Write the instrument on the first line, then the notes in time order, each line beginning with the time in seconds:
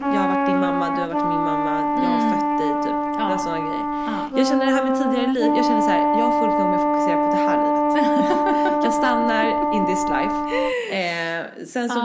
saxophone
0.00 C#4
1.08 D4
4.29 C4
5.35 D4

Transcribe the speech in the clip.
Jag har varit din mamma, du har varit min mamma, jag har fött dig typ. Ja. Ja. Sådana grejer. Ja. Jag känner det här med tidigare liv, jag känner så här, jag har fullt nog med att fokusera på det här livet. jag stannar in this life. Eh, sen så Ja.